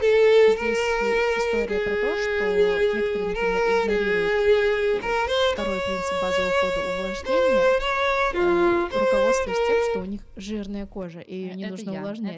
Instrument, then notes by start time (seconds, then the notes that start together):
violin
0.00 A4
0.56 A#4
1.68 G#4
3.34 A#4
3.88 G#4
5.01 A#4
5.27 C5
5.57 C#5
7.25 C5
7.80 C#5
8.33 F4
8.91 C5
9.46 A#4